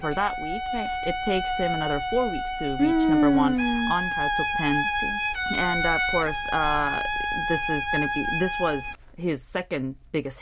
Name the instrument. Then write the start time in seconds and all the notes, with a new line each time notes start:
violin
0.00 F#5
3.58 G#5
5.34 F#5
6.25 G#5